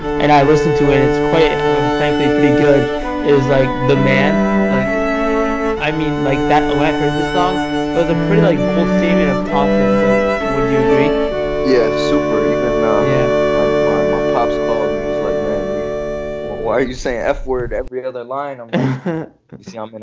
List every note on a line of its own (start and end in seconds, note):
0.00 2.08 D3
0.00 4.82 D4
0.00 3.00 A4
0.00 3.93 F#5
2.09 3.01 D4
3.01 3.94 B3
3.01 4.85 B4
3.93 4.85 G3
3.93 5.76 E5
4.82 5.77 A3
4.82 5.75 C#4
4.82 9.47 A4
5.76 8.08 D3
5.76 10.37 D4
5.76 8.53 F#5
8.08 8.52 E3
8.52 9.45 F#3
8.52 9.46 D5
9.46 10.39 G3
9.46 10.39 B4
9.46 10.84 E5
10.37 11.31 A3
10.37 11.29 C#4
10.37 11.30 A4
10.88 16.88 D5
11.30 16.85 D3
11.30 16.86 A3
11.30 16.84 F#4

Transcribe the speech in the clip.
and I listened to it, and it's quite uh, frankly pretty good. Is like the man, like, I mean, like that. When I heard this song, it was a pretty like bold statement of confidence. Like, would you agree? Yeah, super. Even uh, Yeah, my, my my pops called me. He was like, "Man, you, why are you saying f word every other line?" I'm like, you see, I'm in